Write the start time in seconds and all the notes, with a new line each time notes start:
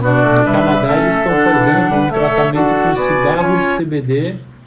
0.00 B3 D4 F#4 D5
0.22 A3
0.45 G3 B4 E5
0.83 A3 C#4 A4
1.27 D3 D4 F#5
1.50 E3
1.72 F#3
1.89 G3 B4
2.08 A3 A4 C#5 E5
2.52 D4 F#4 A4 F#5
2.95 B3 D5 G#5
3.38 C#4 F4 C#5